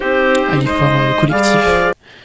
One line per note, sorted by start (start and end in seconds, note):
0.00 0.64 C4
0.00 1.29 D#4
0.00 0.64 G4
0.00 0.63 C5
0.64 1.29 G#3
0.64 1.30 C5
0.64 1.28 D#5
1.28 1.64 G3
1.28 1.93 G#4
1.28 1.93 D5
1.28 1.93 F5
1.64 1.93 F3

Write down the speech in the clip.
l'effort collectif